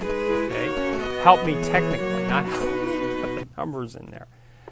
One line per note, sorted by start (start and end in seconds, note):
0.00 0.50 G#3
0.00 0.27 D#4
0.00 0.46 G#4
0.00 0.49 B4
0.27 0.51 E4
0.46 0.99 A#3
0.46 0.75 D#4
0.46 1.44 F#4
0.46 0.99 C#5
0.75 0.99 C#4
0.99 1.97 B3
0.99 1.49 B3
0.99 1.47 D#5
1.47 1.98 E3
1.47 1.97 G#4
1.47 2.45 C#5
1.97 2.46 F#3
1.97 2.47 A#3
1.97 3.43 F#4
2.46 3.43 B2
2.46 3.43 D#4
2.46 3.43 B4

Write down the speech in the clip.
Okay? Help me technically, not help me put the numbers in there.